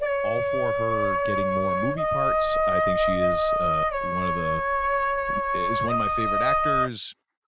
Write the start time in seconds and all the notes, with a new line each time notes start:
0.00 C#5
1.96 D#5
3.91 C#5
5.88 D#5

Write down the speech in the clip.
all for her getting more movie parts. I think she is uh, one of the is one of my favorite actors.